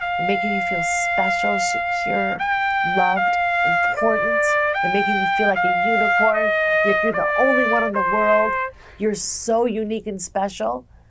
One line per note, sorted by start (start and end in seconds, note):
0.00 2.37 F5
2.39 3.16 G5
3.16 3.95 F5
3.96 4.74 D5
4.74 5.53 G5
5.55 6.33 F5
6.33 7.12 D#5
7.13 7.92 D5
7.94 8.73 C5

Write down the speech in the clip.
They're making you feel special, secure, loved, important. They're making you feel like a unicorn. You're, you're the only one in the world. You're so unique and special.